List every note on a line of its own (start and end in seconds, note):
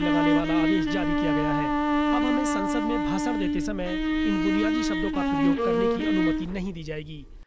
0.00 0.43 D4
0.43 0.85 D#4
0.85 3.85 D4
3.85 5.13 D#4
5.13 5.56 C#4
5.57 5.99 A#3
5.99 6.42 D#4